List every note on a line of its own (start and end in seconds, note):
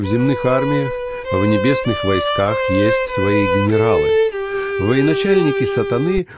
0.03 1.24 B4
1.24 1.84 C5
1.84 2.46 D5
2.46 3.06 C5
3.06 3.68 B4
3.71 4.31 A4
4.31 6.17 G4